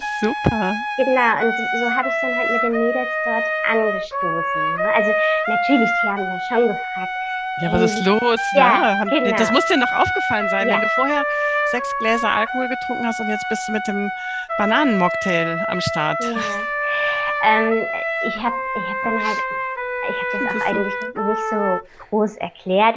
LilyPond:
\new Staff \with { instrumentName = "trumpet" } { \time 4/4 \tempo 4 = 88 gis''2 fis''4 e''4 | dis''2 cis''4 dis''4 | f''4 fis''2.~ | fis''16 g''4 e''4 fis''4 e''8.~ |
e''16 d''4 cis''4 fis''4.~ fis''16~ | fis''4~ fis''16 e''2~ e''8. | d''2 e''4 c''4~ | c''4 b'2 a'4 | }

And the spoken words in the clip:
Super. Genau, und so, so habe ich dann halt mit den Mädels dort angestoßen. Ne? Also natürlich, die haben da schon gefragt, Ja, was ist los? Ja, ja genau. das muss dir noch aufgefallen sein, ja. wenn du vorher sechs Gläser Alkohol getrunken hast und jetzt bist du mit dem Bananenmocktail am Start. Ja. Ähm, ich habe ich hab dann halt, ich habe das auch eigentlich nicht so groß erklärt.